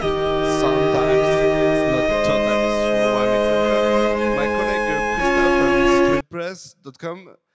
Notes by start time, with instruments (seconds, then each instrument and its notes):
0.00 cello D#3, viola D#4, violin G4 D#5
2.08 cello G#3, violin C5
4.18 violin G#5
5.18 cello C#4, viola F4, violin C#5